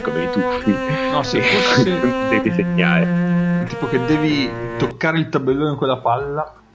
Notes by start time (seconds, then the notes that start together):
0.00 B3
0.62 C4
1.24 B3
1.89 C4
2.45 F3
3.67 A#3
4.31 A#2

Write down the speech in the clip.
come i tuffi. No, se fosse... non devi segnare. Tipo che devi toccare il tabellone con la palla,